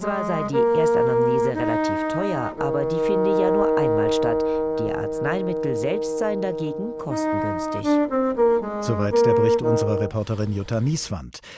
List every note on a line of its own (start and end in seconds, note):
0.00 0.50 G#3
0.52 1.53 A#3
1.53 2.54 D#4
2.56 7.08 D#3
7.08 7.83 D#4
7.83 8.08 D4
8.09 8.35 C4
8.35 8.60 A#3
8.60 9.10 G#3
9.10 9.60 A#3
9.60 10.11 D#3